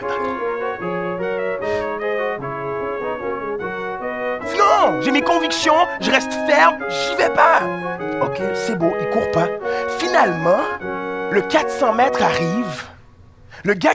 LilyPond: <<
  \new Staff \with { instrumentName = "trumpet" } { \time 4/4 \tempo 4 = 150 cis''2. fis''8 e''8 | dis''8 cis''8 dis''4 cis''2~ | cis''4 fis''4 dis''4 e''4 | fis''4 gis''4 a''4 gis''4~ |
gis''4 f''4 fis''4 gis''4 | fis''8. gis''16 fis''4 dis''2 | fis''4 gis''2 fis''4~ | fis''4 cis''4 dis''2 | }
  \new Staff \with { instrumentName = "horn" } { \time 4/4 gis'4 ais'8 c''8 cis''2~ | cis''4 c''4 gis'2 | fis'8 gis'8 ais'4 b'4 ais'4 | b'2 cis''4 dis''4~ |
dis''4 cis''2~ cis''8 c''8 | cis''2 b'2 | cis''4 dis''4 cis''8 gis'8 ais'4~ | ais'4 cis''4 b'2 | }
  \new Staff \with { instrumentName = "trombone" } { \time 4/4 f'4. fis'8 gis'4 ais'4 | dis'4 gis'8 fis'8 e'4. dis'8 | cis'4 fis'2 e'4 | fis'4 e'2 dis'4~ |
dis'4 gis'4 cis'8 dis'8 f'8 fis'8 | gis'4 ais'4 gis'2 | fis'2 f'4 cis'4~ | cis'4 fis'2. | }
  \new Staff \with { instrumentName = "tuba" } { \time 4/4 cis'8 c'8 ais4 f4 fis4 | gis2 cis4 cis'8 b8 | ais8 gis8 fis4 b4 cis'4 | dis'4 e'4 cis'4 c'4~ |
c'4 cis'4 ais4 f4 | dis8 cis8 fis4 gis2 | ais4 b4 cis'4 fis4~ | fis4 ais4 b2 | }
>>